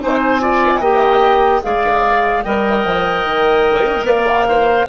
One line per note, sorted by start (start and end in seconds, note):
0.00 0.80 C4
0.00 0.40 D#4
0.00 0.42 C5
0.00 0.81 G#5
0.40 0.80 F4
0.40 0.80 D5
0.80 1.61 A#3
0.80 1.61 G4
0.80 1.61 D#5
0.80 1.62 G5
1.61 2.45 G#3
1.61 2.43 G#4
1.61 2.44 D5
1.61 2.42 F5
2.42 2.84 G3
2.42 4.86 A#4
2.42 4.06 D#5
2.42 4.05 G5
2.84 3.25 F3
3.25 4.05 D#3
4.05 4.86 A#3
4.05 4.47 D5
4.05 4.86 F5
4.47 4.86 C5